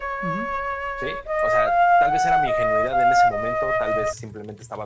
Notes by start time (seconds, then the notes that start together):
0.00 C#5
1.25 D#5
1.66 F5
2.07 F#5
2.47 D#5
2.91 F5
3.30 D#5